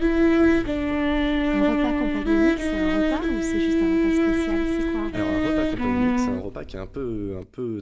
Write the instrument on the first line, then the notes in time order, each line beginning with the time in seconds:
viola
0.00 E4
0.66 D4
2.25 E4
2.57 D#4
3.21 E4
5.12 D#4
5.77 B3